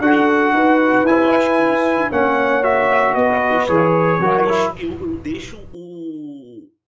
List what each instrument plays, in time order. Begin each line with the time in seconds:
0.00 tuba D4, trombone F#4, horn A4, trumpet F#5
0.53 tuba D#4, horn B4
1.03 tuba E4, trombone E4, trumpet G#5
2.11 tuba A#3, trombone C#4, horn C#5, trumpet F#5
2.62 trombone F#4, trumpet E5
3.13 tuba B3, horn B4, trumpet D#5
3.67 tuba E3, trombone G#4, trumpet C#5
4.19 tuba F#3, trombone F#4, horn A#4
4.48 trombone E4